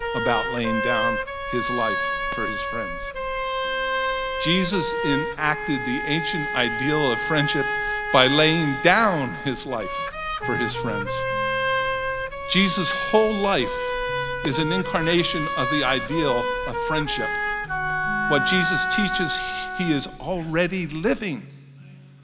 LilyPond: \new Staff \with { instrumentName = "oboe" } { \time 4/4 \tempo 4 = 95 ais'4 c''4 cis''2~ | cis''4 c''2~ c''8 ais'8~ | ais'8 gis'2.~ gis'8~ | gis'2.~ gis'8 cis''8 |
dis''8 gis'8 ais'8 c''2 cis''8~ | cis''4. b'4. ais'8 b'8 | cis''4. b'4 ais'8 gis'4 | fis'1 | }